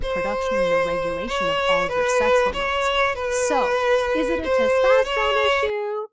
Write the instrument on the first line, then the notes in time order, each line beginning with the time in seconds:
violin
0.02 C5
1.27 C#5
1.88 B4
2.53 C#5
3.15 B4
4.44 C5
5.04 C#5